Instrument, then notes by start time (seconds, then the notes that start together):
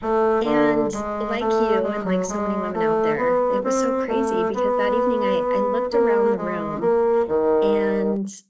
bassoon
0.02 A3
0.43 D3
0.93 G#3
1.39 A3
1.82 G#3
2.04 F#3
2.28 G#3
2.73 A3
3.17 B3
3.63 C4
4.07 A3
4.53 B3
5.91 A#3
6.36 G#3
6.80 A#3
7.28 D#3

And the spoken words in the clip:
And like you, and like so many women out there, it was so crazy because that evening I, I looked around the room and